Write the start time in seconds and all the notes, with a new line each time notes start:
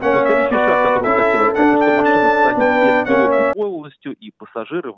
0.00 A#3 C#4 C#5 F#5
0.24 E5
0.49 B3 F#4 B4 D5
1.01 C#4 E4 A4 E5
1.53 D4 F#5
1.80 G5
2.04 C#4 A5
2.54 B3 B4 G5
3.04 A#3 C#4 C#5 F#5
3.30 E5